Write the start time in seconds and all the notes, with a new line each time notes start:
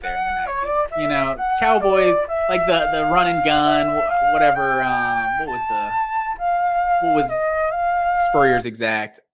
0.02 F#5
0.46 C#5
0.64 D5
0.90 E5
1.36 F#5
1.81 D5
2.27 E5
2.71 F5
3.64 E5
4.09 F5
4.55 G5
5.45 A5
6.38 F5
7.29 D#5
7.70 F5